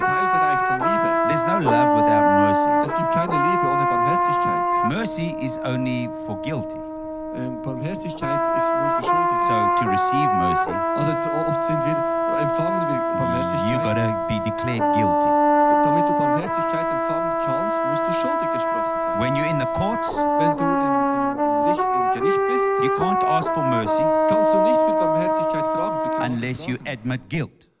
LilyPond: \new Staff \with { instrumentName = "trombone" } { \time 4/4 \tempo 4 = 73 fis'4 e'4 d'4. e'8 | f'2 dis'2~ | dis'2 e'4 f'4 | fis'4 e'2.~ |
e'2 d'2 | e'1~ | e'8 d'8 cis'4 d'8 fis'8 g'4 | fis'8 e'8 dis'2. | }